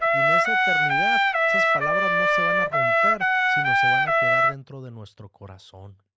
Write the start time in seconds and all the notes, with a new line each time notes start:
0.00 E5
0.44 F#5
0.90 G5
1.33 E5
1.80 D5
2.71 E5
3.19 F#5
3.64 G5
4.07 E5